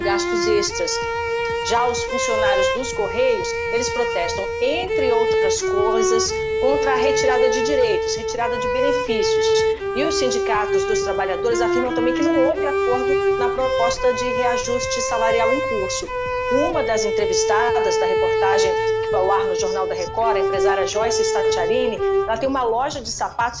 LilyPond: \new Staff \with { instrumentName = "violin" } { \time 4/4 \tempo 4 = 86 f'4 ais'2 c''4 | ais'2. a'4 | fis'4 a'2. | b'4 a'4 g'2~ |
g'8 f'8 e'4 g'4. c''8 | b'4 c''2 b'4 | a'1~ | a'4 g'4 a'4. g'8 | }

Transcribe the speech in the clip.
gastos extras. Já os funcionários dos Correios, eles protestam, entre outras coisas, contra a retirada de direitos, retirada de benefícios. E os sindicatos dos trabalhadores afirmam também que não houve acordo na proposta de reajuste salarial em curso. Uma das entrevistadas da reportagem que foi ao ar no Jornal da Record, a empresária Joyce Stacciarini, ela tem uma loja de sapatos